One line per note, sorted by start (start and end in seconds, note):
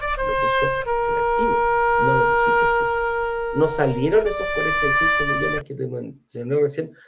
0.00 0.17 D5
0.17 0.85 C5
0.85 4.24 A#4
4.24 5.61 D5